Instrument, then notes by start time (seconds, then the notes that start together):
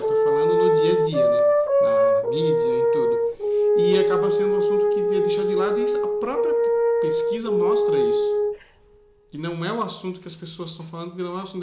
horn
0.00 A4
1.12 D5
1.66 C#5
2.23 A#4
3.39 G#4
6.33 A#4
7.43 G#4